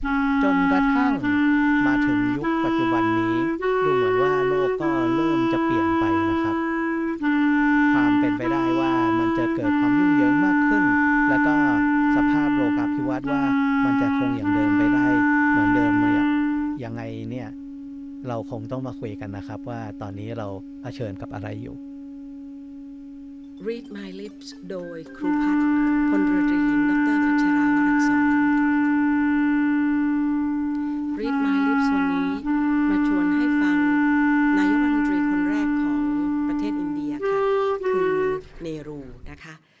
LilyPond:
\new Staff \with { instrumentName = "clarinet" } { \time 4/4 \tempo 4 = 50 cis'4 d'4 e'4 fis'4 | e'2 d'4 e'4 | d'2. cis'4 | d'2 cis'2~ |
cis'1~ | cis'4 d'2.~ | d'2 cis'4 d'4~ | d'2. g'8 fis'8 | }